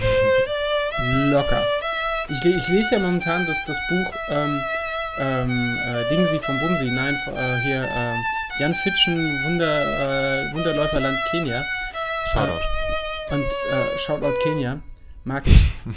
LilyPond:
\new Staff \with { instrumentName = "violin" } { \time 4/4 \tempo 4 = 131 c''4 d''4 e''4 d''4 | e''4 fis''2 g''4 | fis''4 e''2. | fis''4 d''4 e''4 fis''4 |
g''4 a''4. fis''8 g''4 | fis''4 e''4 fis''4 dis''4 | e''4 fis''4 e''4 dis''4~ | dis''4 cis''2 b'4 | }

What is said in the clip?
Locker. Ich, ich, lese ja momentan das, das Buch ähm, ähm, äh, Dingsi vom Bumsi, nein, äh, hier äh, Jan Fitschen, Wunder, äh, Wunderläuferland Kenia. Shoutout. Äh, und äh, Shoutout Kenia. Mag ich.